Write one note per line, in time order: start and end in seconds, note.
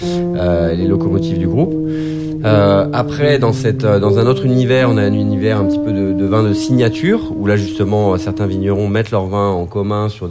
0.00 0.79 F3
0.79 1.59 E3
1.61 2.41 D#3
2.43 3.19 D3
3.19 3.99 C3
4.01 4.79 G3
4.79 5.58 C4
5.58 6.38 D4
6.38 8.78 D#4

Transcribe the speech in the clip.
les locomotives du groupe. Après, dans, cette, dans un autre univers, on a un univers un petit peu de, de vin de signature, où là justement certains vignerons mettent leur vin en commun sur